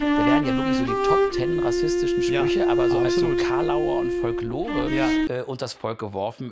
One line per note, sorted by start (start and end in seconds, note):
0.00 0.43 D4
0.43 0.86 C4
0.86 1.30 G4
1.31 4.62 F4
4.67 4.86 D4
4.86 5.27 D#4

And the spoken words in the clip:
Da werden ja wirklich so die Top 10 rassistischen Sprüche, Ja, aber so als so absolut. Karlauer und Folklore Ja. äh, und das Volk geworfen.